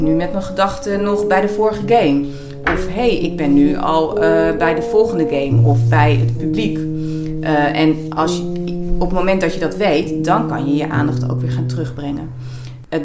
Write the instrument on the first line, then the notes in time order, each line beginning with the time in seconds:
tuba
0.00 C#4
0.93 G#3
1.80 C#3
2.71 F#3
3.19 F3
3.63 F#3
4.10 G#3
4.56 A#3
5.49 A#2
6.35 D#3
8.21 F3
9.10 F#3
10.01 D#3
10.94 B2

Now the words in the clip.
nu met mijn gedachten nog bij de vorige game. Of hé, hey, ik ben nu al uh, bij de volgende game. Of bij het publiek. Uh, en als op het moment dat je dat weet... dan kan je je aandacht ook weer gaan terugbrengen. Uh,